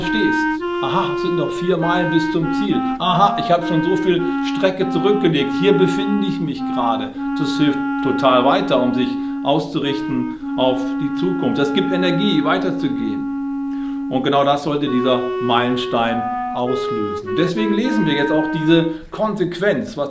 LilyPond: \new Staff \with { instrumentName = "clarinet" } { \time 4/4 \tempo 4 = 101 dis'4 f'2 dis'4 | cis'8 c'8 ais4 dis'4 cis'4 | c'4 cis'2 c'4 | cis'1~ |
cis'8 dis'4 cis'2~ cis'8~ | cis'1~ | cis'4 fis'2 b4 | gis'4 fis'8 e'8 dis'2 | }